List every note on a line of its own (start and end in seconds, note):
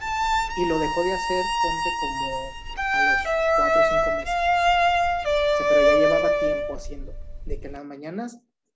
0.00 0.50 A5
0.50 2.75 A#5
2.76 3.25 G5
3.25 4.24 E5
4.24 5.24 F5
5.24 6.74 D5